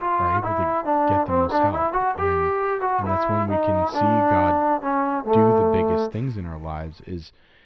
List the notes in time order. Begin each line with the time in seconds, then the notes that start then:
0.00 F4
0.42 E4
0.85 D4
1.27 C4
1.51 D4
1.72 E4
1.93 F#4
2.18 G4
2.80 F#4
3.05 E4
3.49 D#4
3.94 D4
4.81 C#4
5.24 A3